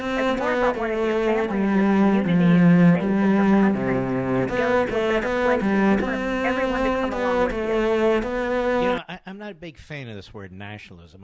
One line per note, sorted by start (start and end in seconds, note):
0.00 0.38 C4
0.38 0.74 B3
0.74 1.49 A3
1.49 2.24 G3
2.24 2.99 F3
2.99 3.74 G3
3.74 4.49 C3
4.49 4.86 B3
4.90 5.22 A3
5.22 5.60 B3
5.61 5.98 G3
6.00 7.12 C4
7.12 7.50 B3
7.50 8.22 A3
8.22 8.97 B3